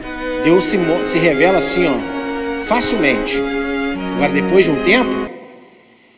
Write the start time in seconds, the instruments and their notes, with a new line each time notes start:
0.00 cello B3, viola D#4, violin B4 F#5
0.68 cello C4, violin G#4
1.30 cello C#4, viola C#4, violin F5
1.98 cello A#3, violin A#4 F#5
2.65 cello C4, viola D#4, violin G#4
3.30 cello C#4, viola C#4, violin F5
3.94 cello F#3, violin A#4 D#5
4.61 cello G#3, viola C4, violin G#4
4.98 violin F#4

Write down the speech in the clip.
Deus se, se revela assim, ó, facilmente. Agora, depois de um tempo,